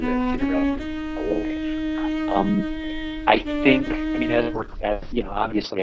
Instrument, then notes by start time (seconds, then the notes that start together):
viola
0.00 B3
0.38 C#4
0.78 D#4
3.44 D4
3.81 D#4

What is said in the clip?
do it in real life. Um, I think, I mean, as we're, as, you know, obviously